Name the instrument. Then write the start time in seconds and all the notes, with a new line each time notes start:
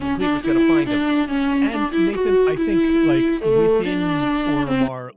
viola
0.00 C#4
0.20 D4
0.44 E4
0.85 D4
1.27 C#4
1.72 D4
1.91 E4
2.14 F#4
2.56 E4
3.41 A3
3.85 D4
4.66 C4